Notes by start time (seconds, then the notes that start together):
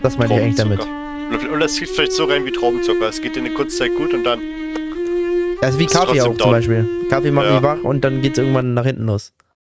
0.00 C#4
0.63 D4
1.85 F#4
2.48 F4
3.08 D#4
3.70 F4
4.34 D#4
4.94 F4
5.56 G4
6.17 F4
8.02 D#4